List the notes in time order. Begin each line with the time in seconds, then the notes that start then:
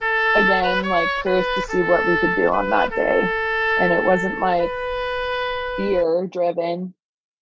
0.00 A4
0.63 B4
0.82 C#5
1.25 B4
1.68 A4
2.52 B4
2.90 A4
4.58 B4